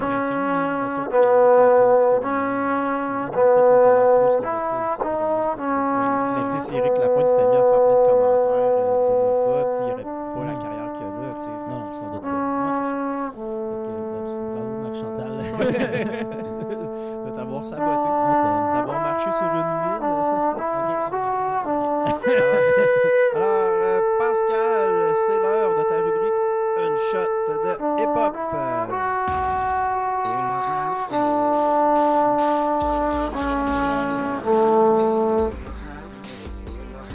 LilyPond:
\new Staff \with { instrumentName = "trombone" } { \time 4/4 \tempo 4 = 54 cis'4 b4 cis'4 b4 | e'8 dis'8 cis'4 b2~ | b4 d'2 cis'4 | a1 |
d'4 e'4 d'8 e'8 fis'8 d'8 | b'4 a'2.~ | a'4 d'8 e'8 fis'2 | d'2 cis'4 a4 | }